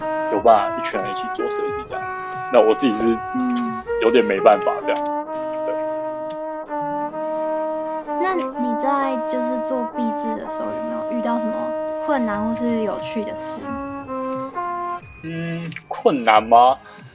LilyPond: \new Staff \with { instrumentName = "trombone" } { \time 4/4 \tempo 4 = 128 dis'4 e'4 fis'4 gis'4 | fis'1~ | fis'16 ais'4 gis'4 d'4 dis'8.~ | dis'2~ dis'16 d'4 dis'8.~ |
dis'4~ dis'16 d'8 c'8 d'4 dis'8.~ | dis'4~ dis'16 d'4 dis'4.~ dis'16~ | dis'1~ | dis'4 cis'4 c'4 f'4 | }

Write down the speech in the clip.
有办法一群人一起做设计这样，那我自己是嗯有点没办法这样子，对。那你在就是做壁纸的时候有没有遇到什么困难或是有趣的事？嗯，困难吗？